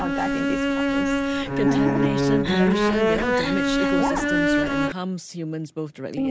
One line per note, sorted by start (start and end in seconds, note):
0.00 1.46 C#4
1.47 2.45 C#3
2.47 2.71 F#3
2.71 2.93 G#3
2.93 3.17 A3
3.21 3.44 B3
3.44 4.17 C#4
4.19 4.67 D4
4.67 4.91 C#4